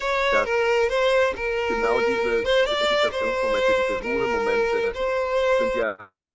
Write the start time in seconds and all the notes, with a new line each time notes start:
0.00 C#5
0.44 A#4
0.89 C5
1.36 A#4
2.44 C5
2.65 D5
3.11 C5
4.02 A#4
4.94 C5